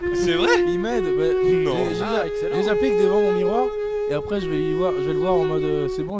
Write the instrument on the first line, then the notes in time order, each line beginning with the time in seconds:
viola
0.00 F4
0.90 F#4
1.74 G#4
4.36 F#4